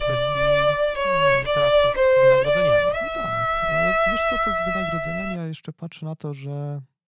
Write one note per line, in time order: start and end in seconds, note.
0.00 0.95 D5
0.95 1.43 C#5
1.45 1.94 D5
1.95 2.44 C5
2.44 2.93 D5
2.93 5.36 E5